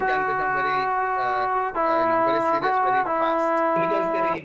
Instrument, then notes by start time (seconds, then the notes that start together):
trombone
0.00 F#4
1.74 E4
2.62 F#4
3.06 E4